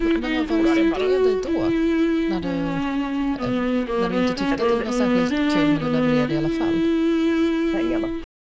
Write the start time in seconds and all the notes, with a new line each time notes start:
0.00 E4
0.22 D#4
0.49 E4
0.95 F#4
1.47 E4
2.42 C#4
3.38 B3
3.87 A#3
4.11 B3
4.37 C#4
4.58 A#3
4.87 B3
5.30 D4
5.80 B3
6.28 E4